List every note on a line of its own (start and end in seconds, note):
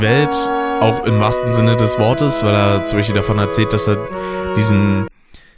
0.00 1.03 C#4
0.00 1.02 C#5
0.00 1.04 F#5
0.06 1.05 A#3
1.03 2.05 B3
1.03 2.04 F#4
1.03 4.11 B4
1.03 2.06 D#5
2.05 3.07 G#3
2.05 3.06 E4
2.05 3.07 E5
3.07 4.08 E3
3.07 4.09 G#4
3.07 5.08 C#5
4.08 5.08 F#3
4.08 4.60 F#4
4.08 5.08 A#4
4.62 5.08 E4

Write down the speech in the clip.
Welt, auch im wahrsten Sinne des Wortes, weil er zum Beispiel davon erzählt, dass er diesen